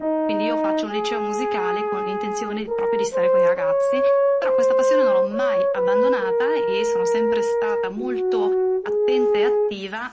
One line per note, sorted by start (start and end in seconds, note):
0.00 0.87 D#4
0.87 2.63 G#4
2.67 3.11 A#4
3.12 3.56 C5
3.56 4.41 C#5
4.41 5.29 C5
5.31 5.74 C#5
5.74 6.18 B4
6.18 7.94 A#4
7.97 8.83 F#4
8.83 9.71 G#4